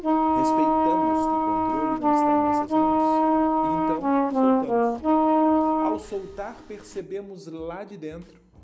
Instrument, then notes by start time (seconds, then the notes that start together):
saxophone
0.00 D#4
1.99 D4
2.66 D#4
3.98 C#4
4.31 C4
4.64 A#3
5.00 D#4